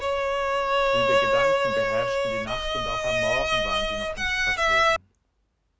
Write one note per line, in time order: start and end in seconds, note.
0.00 2.46 C#5
2.46 4.13 D#5
4.16 4.57 F#5
4.57 4.96 E5